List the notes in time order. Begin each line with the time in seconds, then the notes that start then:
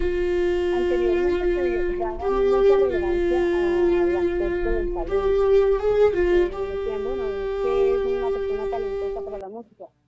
0.00 F4
2.20 G4
2.89 F4
5.07 G4
5.79 G#4
6.13 F4
6.52 G4